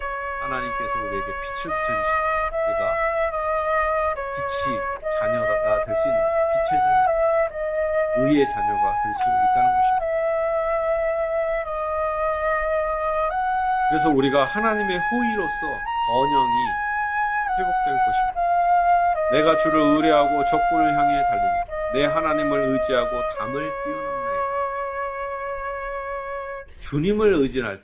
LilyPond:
\new Staff \with { instrumentName = "flute" } { \time 4/4 \tempo 4 = 72 cis''2 dis''4 e''4 | dis''4 cis''4 dis''4 e''4 | fis''8 e''8 dis''4 gis''4 fis''4 | e''2 dis''2 |
fis''4 gis''2 ais''4 | gis''4 fis''4 f''4 dis''4 | f''2 dis''2 | cis''1 | }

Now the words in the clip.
하나님께서 우리에게 빛을 비춰주실 때 우리가 빛이 자녀가 될수 있는 거죠. 빛의 자녀. 의의 자녀가 될수 있다는 것입니다. 그래서 우리가 하나님의 호의로서 번영이 회복될 것입니다. 내가 주를 의뢰하고 적군을 향해 달리며 내 하나님을 의지하고 담을 뛰어넘나이다. 주님을 의지할